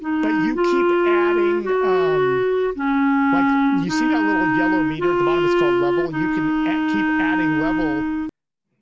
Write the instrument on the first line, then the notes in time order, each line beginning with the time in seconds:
clarinet
0.00 D#4
0.54 F4
1.62 F#4
2.75 C#4
3.86 D#4
4.97 F4
6.10 D#4